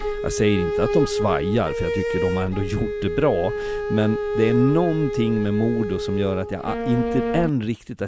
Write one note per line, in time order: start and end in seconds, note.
0.00 1.64 G#4
1.64 2.48 A#4
2.52 6.66 G#4
6.66 7.49 A#3